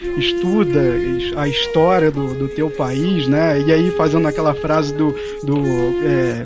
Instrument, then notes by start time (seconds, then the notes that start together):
viola
0.01 F4
1.41 A#4
2.15 G#4
5.62 F4